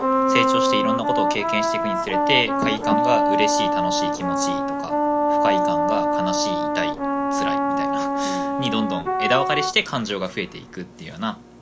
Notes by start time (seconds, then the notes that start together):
0.00 C4
1.01 D4
1.37 E4
2.10 D4
2.45 C#4
2.80 D4
4.18 C#4
4.87 D4
6.96 C#4
9.05 F#4